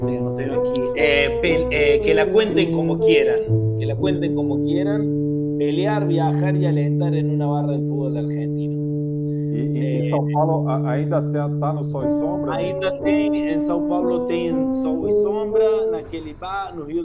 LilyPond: \new Staff \with { instrumentName = "tuba" } { \time 4/4 \tempo 4 = 120 b,4 b4 ais4 b8 a8 | gis8 fis8 e4 a4 a,4 | d1~ | d1~ |
d1~ | d1 | d'4 cis'4 d'2 | b4 c'4 gis4 a4 | }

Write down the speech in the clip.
tenho, não tenho aqui. É, é, que la cuenten como quieran. Que la cuenten como quieran pelear, viajar y alentar en una barra del fútbol argentino. E, e é, em São Paulo ainda está no Sol e Sombra? Ainda Nico? tem, em São Paulo tem Sol e Sombra, naquele bar, no Rio